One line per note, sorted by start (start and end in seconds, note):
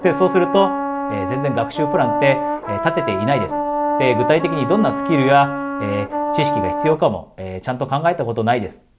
0.00 1.74 C#4
1.74 2.60 D4
2.65 3.48 E4
3.48 4.35 D4
4.38 6.09 C#4
6.09 6.96 D4